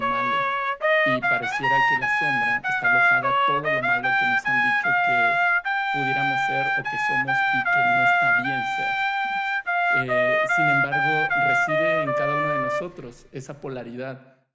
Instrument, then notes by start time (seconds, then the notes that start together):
trumpet
0.00 C#5
0.81 D#5
1.22 F5
1.42 F#5
1.51 G#5
1.62 A#5
2.00 G#5
2.63 F#5
2.83 F5
3.22 C#5
3.63 D#5
3.82 F5
4.02 G5
4.44 G#5
4.83 F5
5.64 G5
6.84 G#5
7.26 G5
7.64 F5
8.43 G5
9.65 F5
10.08 D#5
10.48 F5
10.90 G5
11.29 F5
11.68 D#5
12.06 D5